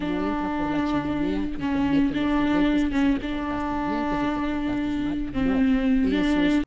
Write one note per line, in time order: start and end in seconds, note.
0.00 1.59 D4
1.59 2.12 C#4
2.14 2.91 D4
2.91 3.17 C#4
3.21 5.33 D4
5.33 6.11 C4
6.11 6.64 D4